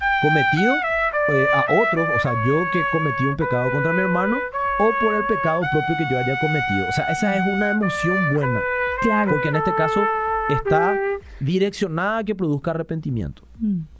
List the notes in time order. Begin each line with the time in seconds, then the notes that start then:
0.00 G5
0.56 F#5
0.83 E5
1.12 D5
1.67 E5
1.96 D5
2.25 C#5
3.40 B4
4.52 C#5
5.61 F#5
7.81 D5
8.41 B4
8.97 C5
9.26 B4
9.53 A4
10.65 G4